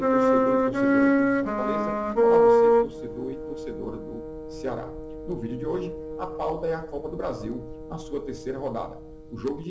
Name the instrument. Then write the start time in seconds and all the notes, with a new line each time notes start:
bassoon
0.00 C4
0.72 C#4
1.44 G#3
2.15 A#3
2.83 D#3